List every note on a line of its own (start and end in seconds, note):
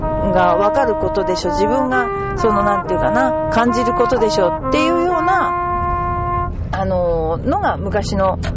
0.00 1.42 D#4
1.42 1.89 D4
1.91 2.38 G4
2.38 2.85 F4
2.85 3.67 D#4
3.67 4.14 F4
4.18 4.61 D#4
4.61 5.08 C4
5.10 6.52 F4